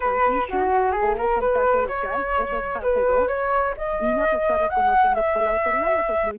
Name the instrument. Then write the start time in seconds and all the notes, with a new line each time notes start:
flute
0.00 B4
0.48 F#4
0.91 G#4
1.17 A#4
1.40 B4
1.87 C#5
2.82 B4
3.27 C#5
3.77 D#5
4.69 F#5
5.14 E5